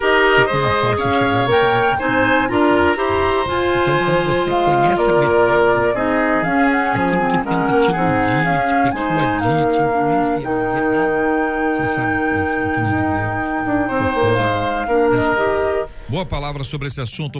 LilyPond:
<<
  \new Staff \with { instrumentName = "flute" } { \time 4/4 \tempo 4 = 121 dis''2 f''4 g''4 | gis''4 ais''2 gis''4~ | gis''4 f''4 d''2 | dis''4 f''8 fis''8 gis''4 fis''4~ |
fis''4 f''4 gis''4 f''4~ | f''4 g''2.~ | g''1~ | g''4 f''4. dis''4. | }
  \new Staff \with { instrumentName = "oboe" } { \time 4/4 ais'4 c''4 cis''2 | c''4 ais'4 c''2~ | c''2 ais'2 | gis'2. ais'4 |
gis'2 c''4 ais'4~ | ais'1~ | ais'1 | c''2 ais'2 | }
  \new Staff \with { instrumentName = "clarinet" } { \time 4/4 g'4 gis'2 ais'4 | dis'4 f'4 g'4 f'4~ | f'1 | dis'4 cis'4. c'8 cis'4 |
dis'4 cis'4 dis'2 | d'4 dis'2.~ | dis'1~ | dis'2 d'4 g'4 | }
  \new Staff \with { instrumentName = "bassoon" } { \time 4/4 dis'4 gis4 cis'4 ais4 | c'4 d'4 e'4 f'4 | f4 gis4 ais2 | c'4 cis'4 f4 gis8 ais8 |
c'4 cis'4 gis4 ais4~ | ais4 dis2.~ | dis2 dis'4. d'8 | c'8 ais8 gis4 ais4 dis4 | }
>>